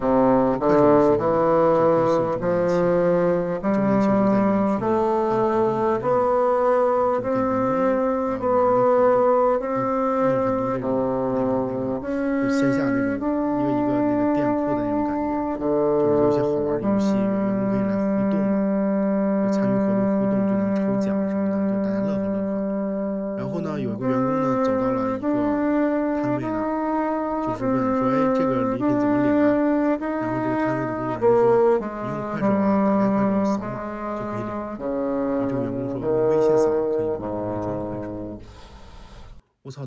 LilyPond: \new Staff \with { instrumentName = "bassoon" } { \time 4/4 \tempo 4 = 50 c8 d8 e4 f4 g4 | a4 b4 c'4 b4 | c'4 c4 cis'4 d'4~ | d'4 d4 g2~ |
g1 | c'4 d'4 dis'4 c'4 | d'4 dis'4 ais8 gis8 g4 | gis4 cis4 dis4 gis,4 | }